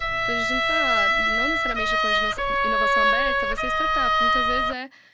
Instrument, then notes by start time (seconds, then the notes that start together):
oboe
0.00 E5
1.75 D#5
2.37 C#5
3.56 D#5